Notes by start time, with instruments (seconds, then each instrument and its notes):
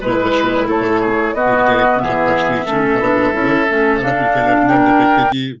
0.00 bassoon G#3, clarinet E4, oboe B4, flute B4
0.67 bassoon A3, oboe A4, flute C#5
1.00 oboe G#4
1.33 bassoon B3, clarinet B3, oboe F#4, flute D#5
1.99 bassoon E3, oboe G#4, flute E5
2.65 bassoon A3, clarinet C#4, oboe A4
2.99 bassoon B3, clarinet D4
3.32 bassoon C#4, clarinet E4
3.68 bassoon A3, clarinet C#4
4.01 clarinet D4, bassoon D4, flute F5
4.67 oboe A#4, flute G5